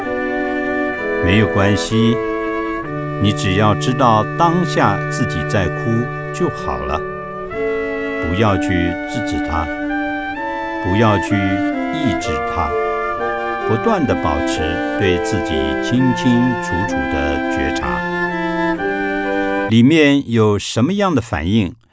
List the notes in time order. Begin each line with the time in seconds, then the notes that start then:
0.00 B3 D4 F#4 D5
0.96 G#3 B3 E4
1.89 A3 E4 A4 C#5
2.82 D3 F#4 D5
6.57 F#3
7.49 A3 C#4 E5
8.47 D4 F#5
9.88 G5
10.34 C#4 E4 A5
11.26 D4 F5
11.71 C4 E4
12.22 A#3 F4 D5
12.68 A3
13.17 A#3 G5
13.60 G3
14.05 C4 E4 C5
14.56 A#3 D4
15.01 A3 E4
15.50 G3
15.95 F3 F4 A5
16.86 C4 E4 G5
17.81 F3 F4 A5
18.30 E4
18.76 G3 D4 G5
19.23 B4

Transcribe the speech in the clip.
没有关系，你只要知道当下自己在哭就好了。不要去制止他，不要去抑制他，不断的保持对自己清清楚楚的觉察，里面有什么样的反应，